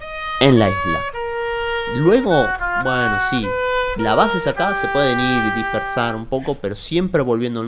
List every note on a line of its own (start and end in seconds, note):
0.00 0.55 D#5
0.55 1.11 C#5
1.13 2.26 A#4
2.29 2.58 F#4
2.59 2.84 F4
2.84 3.40 F#4
3.42 3.97 B4
3.97 4.54 A#4
4.55 6.25 G4